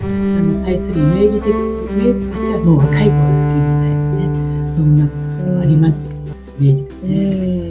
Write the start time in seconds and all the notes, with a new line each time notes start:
0.00 G3
0.94 C4
1.41 A3
1.86 G3
2.34 A3
2.82 D3